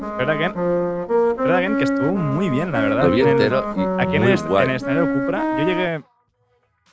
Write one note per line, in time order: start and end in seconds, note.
0.00 0.54 G#3
0.54 1.07 F3
1.07 1.34 A#3
1.37 1.62 C4
1.62 2.13 C#4
2.13 2.67 G#3
2.70 2.97 C#4
2.97 3.19 C4
3.19 3.46 A#3
3.49 3.75 G#3
3.75 4.28 F#3
4.29 4.79 G#3
4.79 5.33 C#4
5.36 5.88 D#4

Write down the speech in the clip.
Fred Again, Fred Again, que estuvo muy bien, la verdad. lo vi aquí en el- entero y Aquí en muy el, est- guay. en el escenario Cupra, yo llegué